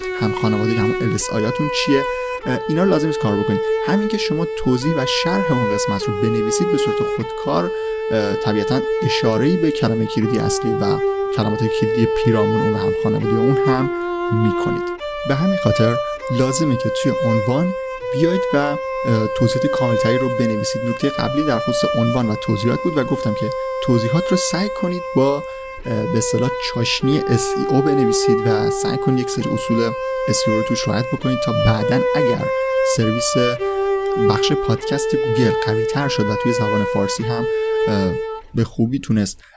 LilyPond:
\new Staff \with { instrumentName = "violin" } { \time 4/4 \tempo 4 = 50 fis'4 b'4 a'2 | b'4 gis'4 a'2~ | a'8 g'4 a'4. g'8 f'8~ | f'8 d''4 c''4. b'8 c''8~ |
c''4. d''4 c''4.~ | c''4. b'4 g'4.~ | g'8 c''4. d''8 b'8 c''8 d''8 | g'4 a'4 b'4 a'4 | }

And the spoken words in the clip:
هم خانواده همون ال آیاتون چیه. اینا رو لازم نیست کار بکنید. همین که شما توضیح و شرح اون قسمت رو بنویسید به صورت خودکار طبیعتا اشاره به کلمه کلیدی اصلی و کلمات کلیدی پیرامون اون رو هم خانواده اون هم می‌کنید. به همین خاطر لازمه که توی عنوان بیاید و توضیحات کاملتری رو بنویسید. نکته قبلی در خصوص عنوان و توضیحات بود و گفتم که توضیحات رو سعی کنید با به اصطلاح چاشنی SEO بنویسید و سعی کنید یک سری اصول SEO رو توش رعایت بکنید تا بعدا اگر سرویس بخش پادکست گوگل قوی تر شد و توی زبان فارسی هم به خوبی تونست